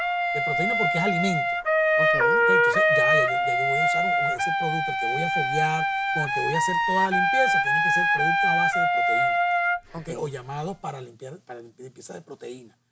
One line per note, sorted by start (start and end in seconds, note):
0.00 1.64 F5
1.65 2.19 D#5
2.20 2.73 A#4
2.73 3.28 D#5
3.28 4.37 F5
4.38 6.26 G5
6.26 6.53 G#5
6.53 7.08 A#5
7.11 7.64 G5
7.64 8.18 G#5
8.18 8.72 G5
8.72 9.82 F5